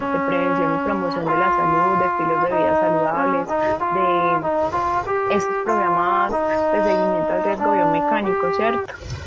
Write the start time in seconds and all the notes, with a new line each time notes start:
0.00 C#4
1.27 F4
2.50 D#4
3.14 C#4
3.49 D#4
3.80 F4
4.42 D#4
4.72 F4
5.06 G4
5.66 F4
6.31 D#4
7.58 D4
8.23 G4